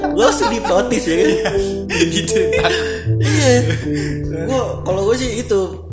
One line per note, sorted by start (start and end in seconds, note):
0.00 0.38 D4
0.39 0.75 C#4
0.75 1.13 B3
1.14 1.49 A3
1.49 1.87 G3
1.93 2.27 E3
2.27 3.03 A3
3.04 3.80 A2
3.82 4.58 D3